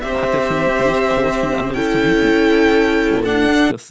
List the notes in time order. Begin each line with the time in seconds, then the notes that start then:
0.00 C4 G4 C5 E5
1.73 C#4 E4 A4 G5
3.23 D4 F#5